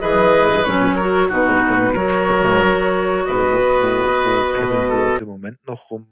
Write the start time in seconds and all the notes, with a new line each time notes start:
0.00 E3 G#4 B4 D#5
0.64 F#3 C#4 C#5
0.95 F#4 A#4
1.28 B2 D#4 F#4 B4
1.93 F#3 F#4 A#4 C#5
3.25 B3 B4 D#5
4.54 B2
4.88 A4